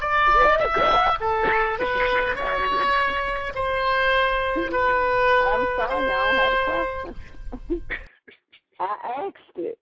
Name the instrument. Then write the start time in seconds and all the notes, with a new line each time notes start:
oboe
0.00 D5
0.59 E5
1.20 A4
1.78 B4
2.35 C#5
3.55 C5
4.71 B4
5.88 C5